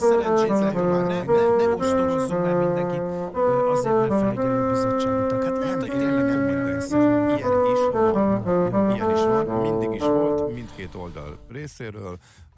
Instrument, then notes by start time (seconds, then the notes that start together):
bassoon
0.00 A#3
0.22 A3
0.47 G3
0.73 F3
1.26 A#3
1.78 C4
2.28 F3
3.33 B3
3.83 A3
4.08 G3
4.35 C4
5.86 C#4
6.89 D4
7.41 B3
7.92 A3
8.13 G3
8.44 F3
8.71 G3
8.98 A3
9.45 A2
9.98 D3